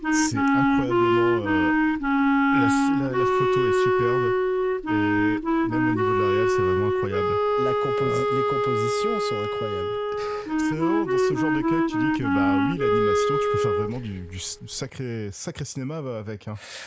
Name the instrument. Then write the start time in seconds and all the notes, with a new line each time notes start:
clarinet
0.00 D#4
0.32 C#4
0.86 F4
1.41 D#4
1.99 C#4
3.10 F#4
4.83 D#4
5.42 E4
5.68 D#4
5.94 F#4
7.09 G#4
10.46 D#4
10.76 E4
11.05 F#4
11.33 D#4
11.60 E4
11.88 D#4
12.19 C#4
12.77 G#4